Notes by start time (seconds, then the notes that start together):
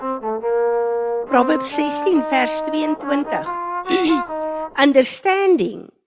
0.00 C4
0.20 A3
0.40 A#3
1.27 C4
1.70 D4
2.12 D#4
3.03 C#4
3.25 D#4
3.45 F4
3.85 F#4
4.08 F4
4.27 D#4